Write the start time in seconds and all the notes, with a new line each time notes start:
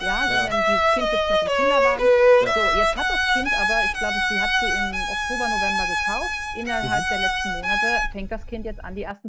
0.00 F#5
0.50 E5
0.99 D#5
1.47 C#5
1.99 B4
2.46 E5
2.96 F#5
3.44 G#5
3.94 F#5
4.92 G#5
6.66 F#5
7.62 G#5